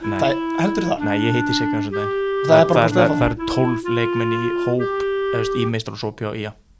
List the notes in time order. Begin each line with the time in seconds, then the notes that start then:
0.00 E4
0.96 D4
1.90 G4
2.86 D4
3.35 E4
3.82 F4
4.76 G4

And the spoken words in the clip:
Nei. Það er, heldur það? Nei, ég heiti þessum daginn. Það er bara það, að það, það eru 12 leikmenn í hóp eða, veist, í meistarasópi á IA